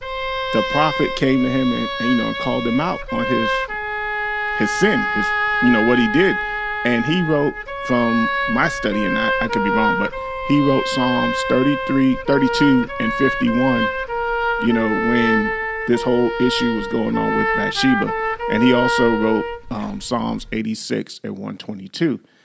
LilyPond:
\new Staff \with { instrumentName = "oboe" } { \time 4/4 \tempo 4 = 98 c''2 cis''2~ | cis''4 c''4 gis'2~ | gis'1~ | gis'8 cis''2 c''4 ais'8~ |
ais'8 c''2.~ c''8 | ais'4 cis''4 c''4 ais'4 | a'2 ais'2 | a'4 g'8 a'8 ais'2 | }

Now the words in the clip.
the prophet came to him and, and, you know and called him out on his his sin, his you know what he did, and he wrote from my study, and I, I could be wrong, but he wrote Psalms 33, 32, and 51, you know, when this whole issue was going on with Bathsheba. And he also wrote um, Psalms 86 and 122.